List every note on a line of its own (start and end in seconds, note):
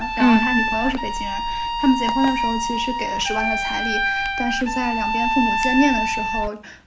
0.00 0.92 A5
0.96 3.24 A#5
3.24 4.63 G5
4.65 6.47 A5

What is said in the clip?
然后他女朋友是北京人，他们结婚的时候其实是给了十万的彩礼，但是在两边父母见面的时候，